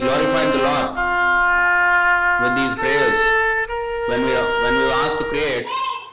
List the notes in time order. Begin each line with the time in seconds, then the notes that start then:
0.00 C4
0.95 F4
2.76 A4
3.68 A#4